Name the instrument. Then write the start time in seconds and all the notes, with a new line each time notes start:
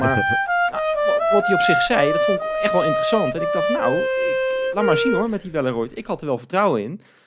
clarinet
0.00 G5
0.46 F5
0.72 D#5
0.95 D5
1.18 E5
1.41 F5
1.91 D5
2.38 D#5
3.36 D5
3.79 C5
4.77 A#4